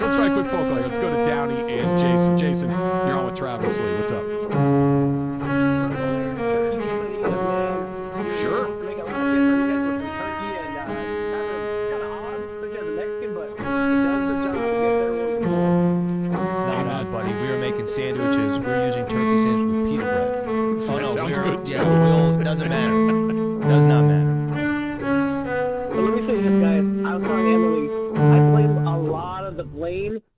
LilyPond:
\new Staff \with { instrumentName = "double bass" } { \time 4/4 \tempo 4 = 66 cis'8 c'8 ais4 f4 fis4 | gis4 cis4 cis'8 c'8 ais8 gis8 | fis4 gis4 cis'4 dis'4 | gis2. cis'4 |
ais4 f4 fis4 gis4 | cis'8 b8 a4 b8 a8 gis8 fis8 | e4 a4 d4 d'8 cis'8 | b8 a8 g4 a4 d4 | }